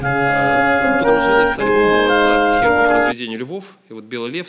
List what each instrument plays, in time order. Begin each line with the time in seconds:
0.00 tuba C#3, horn C#4, oboe G#4, clarinet F5
0.54 tuba C#4
0.81 tuba C4
1.03 tuba A#3, oboe A#4, clarinet G5
1.57 tuba G#3, horn D#4, oboe C5, clarinet G#5
2.08 clarinet F5
2.61 tuba A#3, horn D4, oboe A#4
2.88 oboe G#4